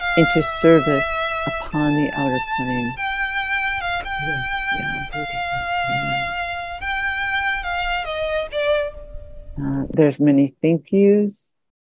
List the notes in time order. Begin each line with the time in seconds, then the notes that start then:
0.00 F5
0.40 E5
1.72 A5
2.96 G5
3.81 F5
4.04 G5
5.11 F5
6.80 G5
7.63 F5
8.05 D#5
8.51 D5